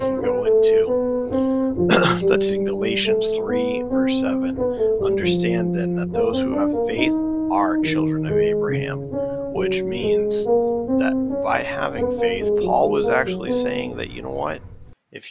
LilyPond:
\new Staff \with { instrumentName = "tuba" } { \time 4/4 \tempo 4 = 138 c'8 b8 a4 b4 c'4 | f4 g2 a4 | b4 c'4. b8 a8 g8 | f2 ais8 c'8 d'8 ais8 |
dis'2 dis4 gis4 | cis4 cis'4 fis4 gis4 | ais4 c'4 cis'4. b8 | ais8 gis8 fis8 gis8 ais8 fis8 b4 | }